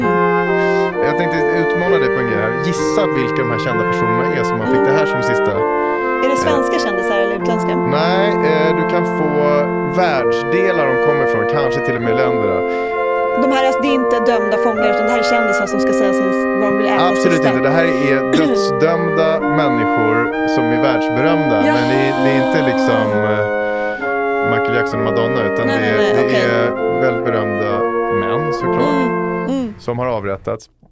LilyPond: <<
  \new Staff \with { instrumentName = "trumpet" } { \time 4/4 \tempo 4 = 65 c''4 d''2 c''4~ | c''4 ais'4 c''4 d''4 | c''2. d''4~ | d''8 dis''8 f''2 d''4 |
f''4 dis''2. | d''4 f''4 g''2~ | g''4 fis''4 f''4 dis''4~ | dis''4 f''8 dis''8 cis''4 c''4 | }
  \new Staff \with { instrumentName = "horn" } { \time 4/4 gis'8 g'8 f'4 ais'2 | a'4 g'4 f'2~ | f'1~ | f'2 c''4 ais'4 |
d''4 c''2. | ais'1 | c''2 gis'4 ais'4 | gis'8 fis'8 f'2. | }
  \new Staff \with { instrumentName = "trombone" } { \time 4/4 f'8 dis'8 d'4 g'2 | f'4 d'8 dis'8 d'8 c'4 ais8 | a2. ais4~ | ais4 c'4 f'4. g'8 |
gis'4 g'2.~ | g'4 f'4 dis'2~ | dis'2 cis'2 | c'2 ais4 a4 | }
  \new Staff \with { instrumentName = "tuba" } { \time 4/4 f4 ais8 a8 g8 f8 dis4 | f4 g4 a4 ais4 | f2. ais4~ | ais4 a2 ais4 |
b4 c'2. | g4 d'4 dis'4 d'4 | c'4 gis4 cis'4 g4 | gis4 a4 ais4 f4 | }
>>